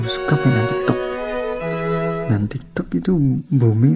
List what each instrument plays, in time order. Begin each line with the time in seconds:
0.00 cello A#3, viola F#4, violin C#5 F#5
0.81 cello B3, violin D#5
1.17 viola G#4, violin B4
1.39 viola A4
1.59 cello E3, viola G#4, violin E5